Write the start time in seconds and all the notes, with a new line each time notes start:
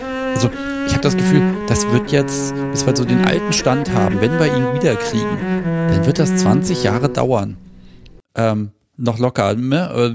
0.00 C4
0.53 C#4
1.03 F#3
1.54 G#3
2.06 C#3
3.06 F#3
3.32 G#3
3.61 A#3
3.86 F#3
4.13 B3
4.87 A#3
5.11 G#3
5.40 F#3
5.62 E3
6.16 F#3
6.67 B2